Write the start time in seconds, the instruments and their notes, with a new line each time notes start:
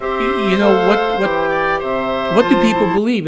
0.00 bassoon C4, clarinet G4, oboe C5, flute E5
0.59 bassoon A3, clarinet A4, flute F5
1.18 bassoon E3, clarinet G4, flute G5
1.49 oboe D5
1.79 bassoon C3, oboe C5, flute E5
2.39 bassoon F3, clarinet F4, flute A5
2.71 clarinet E4